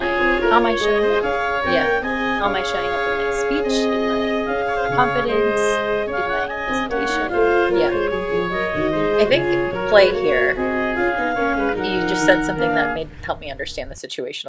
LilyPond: <<
  \new Staff \with { instrumentName = "clarinet" } { \time 4/4 \tempo 4 = 148 cis''2 dis''4 f''4 | g''4 gis''4 f''2~ | f''4 dis''2 f''4~ | f''4 dis''2 f''8 fis''8 |
gis''4 fis''4 f''4 cis''4~ | cis''4 dis''2 cis''4~ | cis''2 dis''4 f''4~ | f''4 fis''2 f''4 | }
  \new Staff \with { instrumentName = "oboe" } { \time 4/4 gis'4 ais'8 cis''4 c''8 cis''4~ | cis''4 dis''4 cis''2~ | cis''4 dis''2~ dis''8 cis''16 c''16 | cis''4 c''2 cis''4 |
dis''4 cis''4 c''4 ais'8 c''8 | cis''2 c''4 gis'4 | ais'8 b'8 cis''4 gis'2 | cis''8 b'8 ais'2~ ais'8 gis'8 | }
  \new Staff \with { instrumentName = "viola" } { \time 4/4 f'2 gis'2 | ais'4 gis'2.~ | gis'1~ | gis'1~ |
gis'4 cis'8 dis'8 f'2 | gis'4 ais'8 fis'8 dis'8 gis'16 fis'16 f'4 | fis'2. f'8 dis'8 | cis'4 dis'2 d'4 | }
  \new Staff \with { instrumentName = "tuba" } { \time 4/4 cis'8 c'8 ais4 gis4 cis'4 | c'8 ais8 c'4 cis'2~ | cis'4 c'2 cis'4 | cis4 gis2 cis'4~ |
cis'8 c'8 ais4 a4 ais8 gis8 | fis8 f8 fis8 dis8 gis4 cis4 | fis8 gis8 ais4 c'4 cis'8 b8 | ais8 gis8 fis8 f8 dis4 ais4 | }
>>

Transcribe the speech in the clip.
I how am I showing up? yeah. Like, how am I showing up in my speech, in my confidence, in my presentation? Yeah. I think the play here, you just said something that made me help me understand the situation